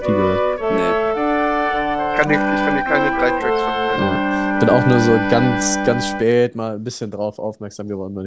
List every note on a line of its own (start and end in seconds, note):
0.00 0.58 B3
0.00 0.57 F#4
0.00 0.56 B4
0.00 0.57 D5
0.56 1.15 A3
0.56 2.27 A4
0.56 1.13 C#5
0.56 1.13 E5
1.13 1.71 D4
1.13 1.98 D5
1.13 2.27 F#5
1.71 2.24 D3
1.98 2.26 C5
2.24 2.81 G3
2.24 2.84 D4
2.24 2.84 B4
2.24 3.40 G5
2.84 3.12 C4
2.84 3.42 E4
2.84 3.12 C5
3.12 3.39 B3
3.12 3.26 G4
3.26 4.54 C5
3.39 3.95 A3
3.39 3.94 A4
3.39 3.97 F#5
3.94 6.22 G3
3.94 6.20 D4
3.94 6.22 G5
4.54 6.22 B4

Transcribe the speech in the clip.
Pi gehört? Nee. Kann dir, ich kann dir keine drei Tracks von ihm nennen. Ja. Ich bin auch nur so ganz, ganz spät mal ein bisschen drauf aufmerksam geworden, weil